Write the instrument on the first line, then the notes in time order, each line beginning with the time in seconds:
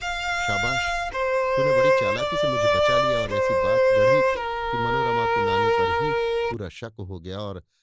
violin
0.01 F5
1.13 C5
2.18 D5
3.30 C5
4.35 A#4